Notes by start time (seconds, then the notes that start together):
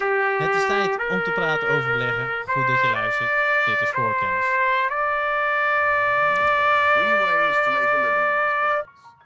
0.00 G4
0.98 A#4
2.47 C5
2.95 D5
3.93 C5
4.89 D5